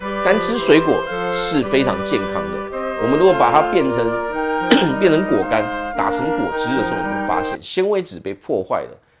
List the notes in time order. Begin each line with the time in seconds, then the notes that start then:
0.00 G3 G4 B4 D5
0.27 F3
0.53 E3 C5
1.06 F3 A4 F5
1.60 G3 G4 B4 D5
2.70 C4 C5 D#5
2.97 A#3
3.24 A3 F4 F5
3.78 A#3 A#4 D5
4.28 D#3 D#4 G5
4.59 F3
4.86 G3 D#5
5.40 G#3 C5 F5
5.93 A#3 D4 A#4
6.48 D#3 D#4 G5
6.74 F3
7.02 G3
7.30 D#3 C5